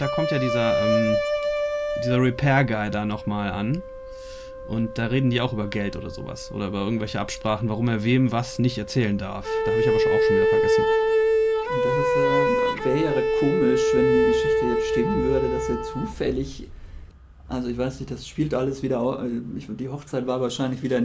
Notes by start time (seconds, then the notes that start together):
0.00 D5
2.21 C5
9.43 A4
11.65 B4
12.78 A4